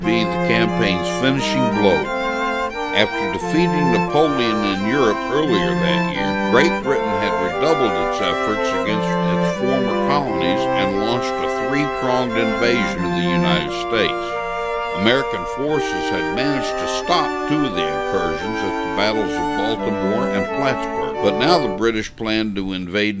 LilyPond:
<<
  \new Staff \with { instrumentName = "violin" } { \time 4/4 \tempo 4 = 88 c''4 d''4 dis''8 g''8 f''4 | g''4 a''4 g''2 | a''4 g''4 f''2 | e''4 d''2 c''4 |
e''2 f''4 a''4 | f''2. g''4 | a''2 g''2 | fis''4 e''2 d''4 | }
  \new Staff \with { instrumentName = "flute" } { \time 4/4 gis'2 ais'4 c''4 | ais'4 a'4 d''4 c''4~ | c''4 b'4 c''4 d''4~ | d''8 c''4. b'4 g'4 |
c''1 | d''2. ais'4 | dis''4 d''2 a'4~ | a'4 b'4 a'2 | }
  \new Staff \with { instrumentName = "saxophone" } { \time 4/4 f'2 dis'8 d'8 c'4 | d'8 e'8 f'2 e'4 | f'8 e'8 d'4 a'4 g'4~ | g'8 a'16 ais'16 a'4 g'8 f'8 e'4 |
g'2 c'4 f'4~ | f'4 ais'2 g'4~ | g'4 fis'4 g'4 e'4 | d'4. cis'16 b16 cis'4 fis'4 | }
  \new Staff \with { instrumentName = "cello" } { \time 4/4 f2 g4 a4 | ais4 f4 ais4 c'4 | f4 g4 a4 b4 | c'4 f4 g4 c4 |
c'4. ais8 a8 g8 f4 | ais2. dis'4 | d'8 c'8 d'4 b4 cis'4 | d'4 g4 a4 d4 | }
>>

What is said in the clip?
be the campaign's finishing blow. After defeating Napoleon in Europe earlier that year, Great Britain had redoubled its efforts against its former colonies and launched a three pronged invasion of the United States. American forces had managed to stop two of the incursions at the battles of Baltimore and Plattsburgh, but now the British planned to invade